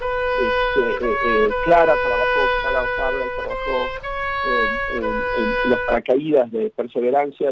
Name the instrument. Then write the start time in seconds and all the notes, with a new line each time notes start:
oboe
0.00 B4
1.01 C#5
1.49 B4
3.49 C5
4.02 C#5
5.01 B4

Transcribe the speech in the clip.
Este, Clara trabajó, Clara O'Farrell trabajó en, los paracaídas de perseverancia.